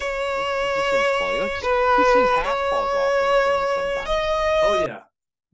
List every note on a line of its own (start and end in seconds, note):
0.00 1.61 C#5
1.62 2.43 B4
2.44 4.05 C#5
4.05 4.86 D#5